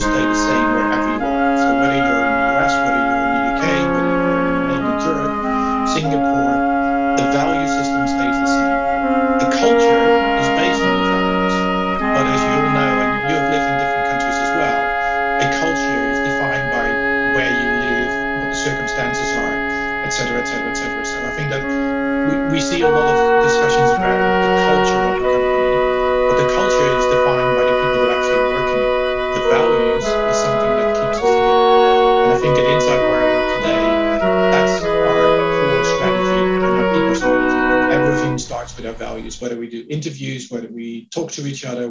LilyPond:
<<
  \new Staff \with { instrumentName = "flute" } { \time 4/4 \tempo 4 = 50 c''4 f''2 cis''4 | dis''4 f''2.~ | f''4 dis''2 f''4~ | f''4 e''2.~ |
e''2. fis''4~ | fis''4 dis''2.~ | dis''4 e''4 fis''4 dis''4 | e''4 dis''8 cis''4. b'4 | }
  \new Staff \with { instrumentName = "oboe" } { \time 4/4 gis'1~ | gis'1 | ais'2 gis'2~ | gis'1~ |
gis'2. fis'4 | ais'4 b'2.~ | b'2 cis''4 b'4~ | b'8 ais'8 b'4. ais'8 fis'4 | }
  \new Staff \with { instrumentName = "clarinet" } { \time 4/4 dis'4 cis'2.~ | cis'8 c'8 cis'2.~ | cis'2 c'4 cis'4~ | cis'1~ |
cis'1 | fis'1~ | fis'4 gis'4 fis'2 | e'8 fis'8 gis'4 fis'8. e'16 dis'4 | }
  \new Staff \with { instrumentName = "bassoon" } { \time 4/4 gis4 cis2 f4 | gis4 cis2 cis'8 c'8 | ais8 gis8 fis4 gis4 cis4~ | cis1~ |
cis2 cis'4 ais4 | fis4 b2.~ | b8 ais8 gis4 ais4 b8 dis'8 | gis8 fis8 e4 fis4 b,4 | }
>>